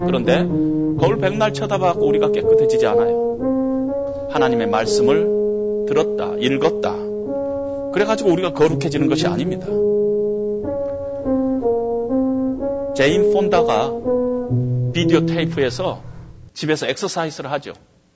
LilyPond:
\new Staff \with { instrumentName = "tuba" } { \time 4/4 \tempo 4 = 124 fis8 f8 dis4 cis2 | gis4 a4 ais4 c'4 | cis'4 ais4 gis2~ | gis2. cis'4~ |
cis'2 cis8 dis8 f8 fis8 | gis2 cis'4~ cis'16 c'8. | ais4 c'4 cis'4 gis4 | ais4 b4 b,4 e4 | }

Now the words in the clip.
그런데 거울 백날 쳐다봐갖고 우리가 깨끗해지지 않아요. 하나님의 말씀을 들었다, 읽었다. 그래가지고 우리가 거룩해지는 것이 아닙니다. 제인 폰다가 비디오 테이프에서 집에서 엑서사이즈를 하죠.